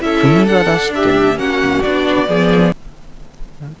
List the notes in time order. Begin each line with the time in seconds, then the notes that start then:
0.00 C#4 E4 A4 E5
0.46 D4 F#5
0.94 G4 E5
1.34 A#3 C#4 F#4 F#5
1.82 B3 D4 D5
2.26 F3 B3 G#4